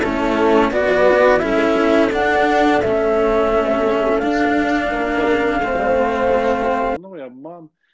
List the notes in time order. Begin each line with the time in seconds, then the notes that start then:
0.00 A3 C#4 E4 A4
0.71 B3 F#4 B4 D5
1.38 C#4 E4 A4 E5
2.11 D4 F#5
2.81 A3 C#4 E5
4.18 D4 F5
4.89 A#3 A#4
5.60 A3 C4 C5